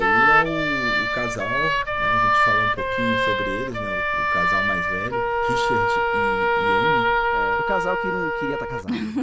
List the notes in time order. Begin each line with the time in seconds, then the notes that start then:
0.00 A4
0.45 D5
1.38 C#5
1.86 D5
2.77 C5
3.73 D5
5.10 A#4